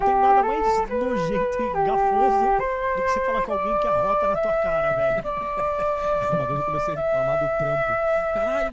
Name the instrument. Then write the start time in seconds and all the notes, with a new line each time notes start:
flute
0.00 G4
0.42 A4
0.89 B4
1.74 G4
2.59 C5
3.48 D5
4.34 E5
5.23 D5
6.96 E5